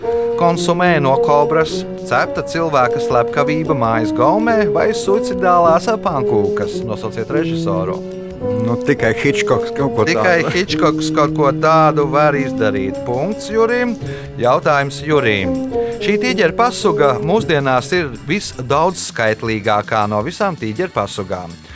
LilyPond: \new Staff \with { instrumentName = "tuba" } { \time 4/4 \tempo 4 = 107 ais4 f4 ais4 fis4 | cis'4 ais4 b8 cis'8 dis'4 | gis8 ais8 b4 fis4 gis4 | fis4 e4 fis4 b4 |
ais8 gis8 ais2 dis4~ | dis2 c'4 cis'4~ | cis'4 cis2 cis'8 c'8 | ais8 gis8 fis4 gis4 cis4 | }